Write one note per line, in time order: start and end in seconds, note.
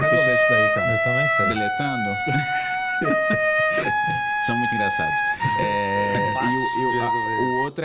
0.00 0.76 D#5
0.76 1.53 E5
1.55 3.04 F#5
3.04 3.81 D#5
3.82 5.36 G#5
5.39 7.68 A#5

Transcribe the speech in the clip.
Depois resolver isso daí, cara. Eu também sei. Deletando? São muito engraçados. É, É fácil e o, de eu- a- o outro